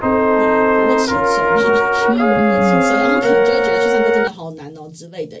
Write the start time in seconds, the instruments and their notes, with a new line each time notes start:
0.00 tuba C4, trombone D#4, horn A4, trumpet C5
1.07 tuba C#4, trombone F4, trumpet A#4, horn A#4
1.62 trombone F#4
2.16 trombone G#4, horn C#5, trumpet F5
2.70 tuba C4
3.22 tuba A#3, trombone A#4, trumpet F#5